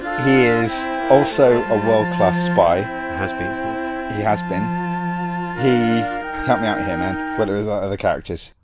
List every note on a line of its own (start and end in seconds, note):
0.00 0.65 D4
0.00 0.64 F4
0.00 0.67 A4
0.00 0.67 F5
0.64 0.98 C4
0.64 1.29 E4
0.64 5.55 C5
0.64 1.31 G5
0.98 1.30 A#3
1.30 1.63 A3
1.30 2.61 F4
1.30 2.61 A5
1.65 1.97 G3
1.98 2.62 F3
2.62 4.25 C4
2.62 4.24 E4
2.62 4.26 G5
4.24 5.56 F3
4.24 6.19 F4
4.24 5.58 A5
5.55 6.20 D4
5.55 7.50 A#4
5.55 6.22 F5
6.20 7.51 D#4
6.20 7.52 G5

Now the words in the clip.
he is also a world class spy. Has been, yeah. He has been. He help me out here, man. What are the other characters?